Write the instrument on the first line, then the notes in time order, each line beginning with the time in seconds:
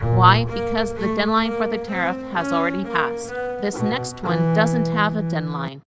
double bass
0.01 A#2
0.49 A#3
0.97 A3
1.42 A#3
1.88 C4
2.37 C#4
2.84 A#3
3.28 B3
3.78 B2
4.27 E3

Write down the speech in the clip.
Why? Because the deadline for the tariff has already passed. This next one doesn't have a deadline,